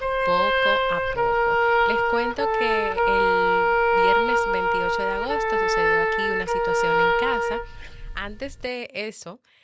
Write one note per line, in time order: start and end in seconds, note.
0.00 1.16 C5
1.16 2.33 A#4
2.37 2.95 A4
2.95 5.28 A#4
5.28 6.46 A4
6.47 7.64 A#4